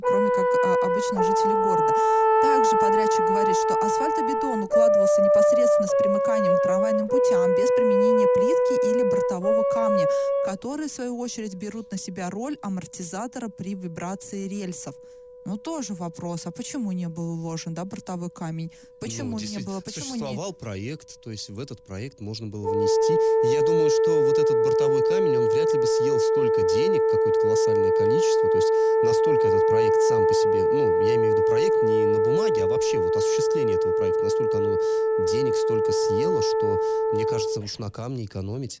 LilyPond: \new Staff \with { instrumentName = "horn" } { \time 4/4 \tempo 4 = 51 b'4 a'2. | d''4 cis''4 b'2 | cis''4 b'2.~ | b'1~ |
b'2.~ b'16 a'8.~ | a'1~ | a'1~ | a'1 | }